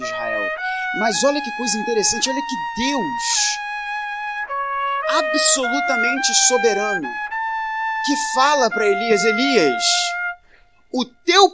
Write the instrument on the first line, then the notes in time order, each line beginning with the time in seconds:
trumpet
0.00 D#5
0.57 F#5
1.12 G#5
2.25 A#5
3.35 G#5
4.48 C#5
5.02 D#5
5.62 F5
6.16 G5
7.02 G#5
7.30 A5
8.70 F5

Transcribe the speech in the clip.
Israel. Mas olha que coisa interessante, olha que Deus, absolutamente soberano, que fala para Elias: Elias, o teu